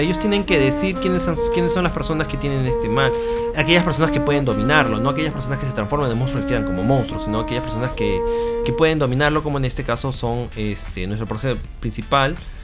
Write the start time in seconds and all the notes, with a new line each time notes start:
0.00 D#4
0.47 D4
0.92 C4
1.34 A#3
1.77 G#3
2.65 A#3
3.56 D#4
3.99 D4
4.44 C4
5.29 G#3
6.20 C#4
7.08 D#4
7.96 A#3